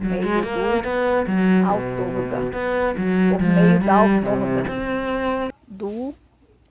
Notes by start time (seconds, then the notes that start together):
0.02 F#3
0.23 G#3
0.43 A#3
0.83 B3
1.26 F#3
1.69 B2
2.52 B3
2.97 F#3
3.40 F3
3.81 G3
4.22 C3
4.67 C4